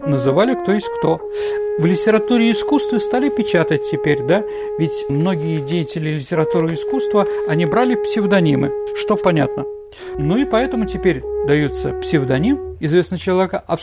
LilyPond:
\new Staff \with { instrumentName = "horn" } { \time 4/4 \tempo 4 = 150 cis'4 f'4 ais'4 gis'4~ | gis'1~ | gis'1~ | gis'2.~ gis'8. ais'16~ |
ais'8. gis'2.~ gis'16~ | gis'1~ | gis'4 fis'2. | gis'4 fis'2. | }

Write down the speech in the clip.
называли кто есть кто. В литературе и искусстве стали печатать теперь, да, ведь многие деятели литературы и искусства, они брали псевдонимы, что понятно. Ну и поэтому теперь дается псевдоним известного человека, а в